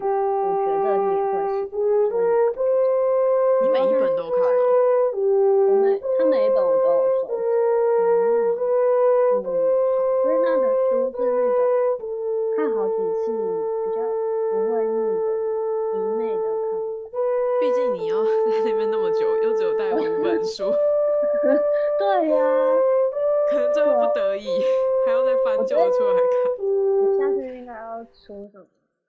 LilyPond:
\new Staff \with { instrumentName = "horn" } { \time 4/4 \tempo 4 = 70 g'2 gis'8 ais'8 c''4~ | c''4 b'4 g'4 c''4~ | c''8 ais'4. b'4 c''4~ | c''4 b'4 a'2~ |
a'1 | b'4 a'2. | d''2 c''4 d''4~ | d''8 c''4. b'4 g'4 | }